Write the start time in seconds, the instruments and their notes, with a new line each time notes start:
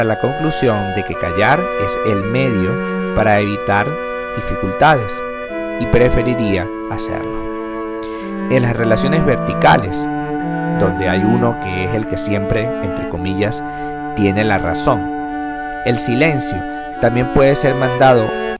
0.00 cello A#3, clarinet F#4 C#5, flute F#5
1.12 cello B3, clarinet B4, flute D5
2.19 cello F#3, clarinet A#4, flute C#5
3.30 cello B3, clarinet B4, flute D5
5.47 cello G#3, clarinet E4, flute E5
6.57 cello A3, clarinet A4, flute C#5
8.20 cello G3
8.75 cello F#3, clarinet A3, flute D5
9.31 cello E3
9.84 cello D3, clarinet D4, flute F#5
10.41 cello E3
10.95 cello F#3
11.47 cello D3
12.02 cello A3, flute E5
12.59 clarinet C#4
13.14 cello D3, clarinet D4, flute F#5
15.29 cello D4
16.94 cello C#4, clarinet E4
17.46 cello B3, clarinet F#4 D5
18.03 cello A3, clarinet C#5